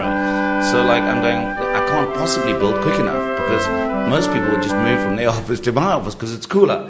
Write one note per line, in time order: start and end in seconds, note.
0.00 1.56 G3
0.00 1.55 D4
0.00 1.55 B4
0.00 2.07 G5
1.55 2.08 B3
1.55 3.63 G4
1.55 2.07 D5
2.07 2.61 C4
2.07 2.58 C5
2.07 2.58 E5
2.58 3.10 G3
2.58 3.10 B4
2.58 3.08 D5
3.08 3.35 C4
3.08 3.88 C5
3.08 4.11 E5
3.36 3.62 B3
3.63 3.89 A3
3.63 4.12 C4
3.88 4.14 G3
3.88 4.13 B4
4.11 4.66 F#3
4.11 5.16 D4
4.11 4.65 A4
4.11 4.37 D5
4.41 4.67 C5
4.67 5.19 G3
4.67 5.19 G4
4.67 5.18 B4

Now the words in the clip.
Uh-huh. Right. So, like, I'm going, I can't possibly build quick enough because Mm. most people would just move from their office to my office because it's cooler.